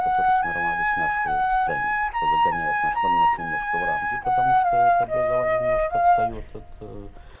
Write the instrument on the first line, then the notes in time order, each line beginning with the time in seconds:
flute
0.00 F#5
0.42 G#5
1.26 F#5
1.67 G#5
2.13 A#5
2.51 G#5
2.94 A#5
3.37 G#5
4.22 F#5
4.63 F5
5.07 D#5
5.90 F5